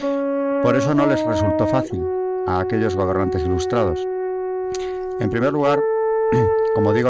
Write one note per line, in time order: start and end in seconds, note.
0.00 0.92 C#4
0.92 1.86 D#4
1.89 5.63 F#4
5.63 7.04 A4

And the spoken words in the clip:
Por eso no les resultó fácil a aquellos gobernantes ilustrados. En primer lugar, como digo,